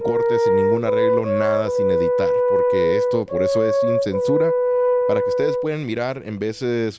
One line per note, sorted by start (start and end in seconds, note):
0.00 0.81 A#4
0.84 1.23 B4
1.23 1.63 C#5
1.64 3.26 B4
3.28 4.09 C#5
4.10 5.72 B4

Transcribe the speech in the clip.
corte, sin ningún arreglo, nada sin editar, porque esto por eso es sin censura, para que ustedes puedan mirar, en veces